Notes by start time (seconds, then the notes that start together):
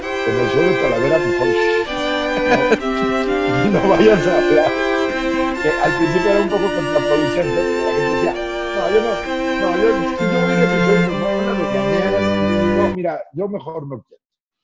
0.00 E4 G4 C5 G5
0.93 F4 A5
1.42 A4
1.85 B3 D4 D5 G5
2.30 B4
2.76 C4 G4 E5
3.26 D4 F5
3.70 E4 C5 G5
4.18 D4 F4
4.63 E4 G4
5.11 C4 E4
5.53 F4 A5
6.02 E4
6.47 D4 D5 A#5
7.41 C4 A4 A5
8.31 A#3 D5 G5
9.24 C4 E4 C5
10.17 F3 A4 F5
11.08 G3 G4 D5
12.01 G2 B4
12.47 F4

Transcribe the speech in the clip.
en el show de Talavera mejor shh, no, no vayas a hablar. Que al principio era un poco contraproducente porque la gente decía, no, yo no, no, yo, es que yo voy a ir a ese show, pero me van a regañar y no, mira, yo mejor no quiero